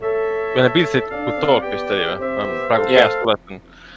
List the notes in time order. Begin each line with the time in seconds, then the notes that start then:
0.00 A3 A4 C#5 E5
1.10 D4 D5 F5
1.35 C4
1.60 B3 G4 G5
2.18 C4 C5 E5
2.46 B3
2.72 A3 A4 F5